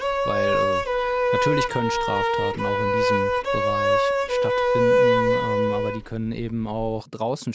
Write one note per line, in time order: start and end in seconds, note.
0.00 0.86 C#5
0.86 1.69 B4
1.69 2.54 A#4
2.58 3.44 B4
3.44 4.29 C#5
4.29 6.00 B4